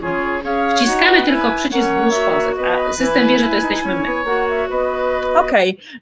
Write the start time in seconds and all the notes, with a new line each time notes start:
0.00 C#3 F4 G#4 C#5
0.42 C#4 G#4 C#5 F5
0.83 D#4 F#4 F#5
1.05 B4
1.26 E4 G#5
1.70 A#3 C#4 C#5 F#5
2.10 F#4 E5
2.54 B3 B4 D#5
2.97 E3 E4 G#5
3.41 E4
3.61 D#4
3.83 C#4 C#5
4.04 B3
4.24 A#3 F#4 F#5
4.48 E5
4.69 B3 B4 D#5